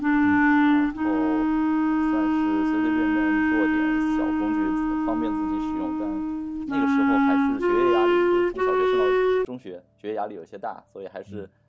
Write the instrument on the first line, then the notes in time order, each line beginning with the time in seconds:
clarinet
0.00 D4
0.93 D#4
6.68 C#4
7.59 F4
8.55 F#4